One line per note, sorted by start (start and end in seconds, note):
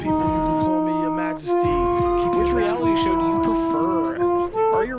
0.00 1.38 D#4
1.41 2.76 F4
2.76 4.13 E4
4.13 4.48 F4
4.51 4.85 A4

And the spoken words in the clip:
people you can call me your majesty. Keep Which your reality battery show do you prefer? Are your